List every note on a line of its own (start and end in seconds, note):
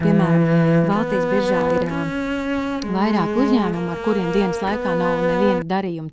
0.00 0.92 E3
0.94 1.88 B3
1.89 2.83 C#4
2.83 3.74 G#3
3.74 4.67 A#3
4.69 5.62 B3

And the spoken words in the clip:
Piemēram, Baltijas biržā ir vairāk uzņēmumu, ar kuriem dienas laikā nav neviena darījuma.